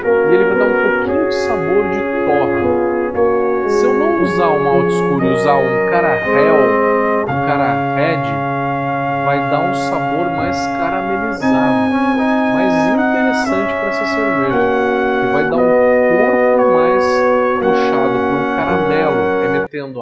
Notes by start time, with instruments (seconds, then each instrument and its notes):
0.00 tuba A#3, trombone C#4, horn F#4, trumpet A#4
0.53 tuba B3
1.06 tuba C#4, trumpet G#4
2.12 horn F4
2.61 tuba B3
3.12 tuba A#3, horn F#4, trumpet C#5
3.63 tuba G#3
4.18 tuba F#3, horn G#4
4.70 tuba F3
5.18 tuba F#3, horn A#4, trumpet D#5
6.23 tuba G#3, trombone C4, horn G#4
7.27 tuba C#3, trombone C#4, trumpet F5
10.38 tuba C#4
11.40 tuba C4, trombone D#4, trumpet G#5
11.90 trombone C#4
12.18 trombone D#4
12.97 trumpet F#5
13.45 tuba C#4, trombone C#4, trumpet E5
14.49 tuba A#3, horn F#4, trumpet F#5
15.53 tuba B3, trombone B3, trumpet D#5
16.58 trumpet C#5
17.59 tuba A#3, trombone C#4, trumpet F#5
18.67 tuba F#3, horn A#4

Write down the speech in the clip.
e ele vai dar um pouquinho de sabor de torra. Se eu não usar um malte escuro e usar um cara hell, um cara red, vai dar um sabor mais caramelizado, mais interessante para essa cerveja, que vai dar um corpo mais puxado para um caramelo, remetendo